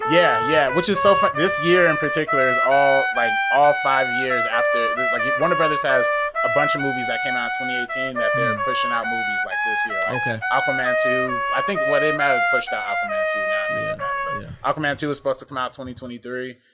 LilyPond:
\new Staff \with { instrumentName = "trumpet" } { \time 4/4 \tempo 4 = 133 a'4. b'8 cis''4 d''4~ | d''4 e''4 fis''4 g''4 | fis''4. e''8 d''4 e''8 d''8 | cis''4 d''4 e''4 fis''4~ |
fis''4. e''8 d''4 cis''4 | fis''4 gis''4 e''8 gis''8 fis''4 | dis''4 cis''4 dis''4 f''4 | fis''8 f''8 dis''2 cis''4 | }